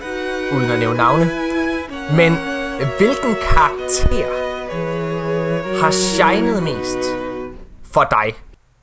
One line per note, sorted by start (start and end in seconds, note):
0.00 0.95 D#4
0.00 0.98 F#4
0.00 1.88 B4
0.00 0.94 F#5
0.94 1.89 E4
0.94 1.88 E4
0.94 1.88 G#5
1.88 3.76 A#3
1.88 2.81 C#4
1.88 3.77 C#5
1.88 2.79 F#5
2.79 4.68 F#4
2.79 3.73 E5
3.76 4.70 B3
3.76 5.61 B4
3.76 4.68 D#5
4.68 5.64 E3
4.68 5.62 G#4
4.68 6.55 C#5
5.61 6.58 F#3
5.61 6.11 F#4
5.61 6.55 A#4
6.11 6.58 E4
6.56 7.54 B2
6.56 7.52 D#4
6.56 7.49 F#4
6.56 7.53 B4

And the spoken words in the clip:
uden at nævne navne. Men hvilken karakter har shined mest for dig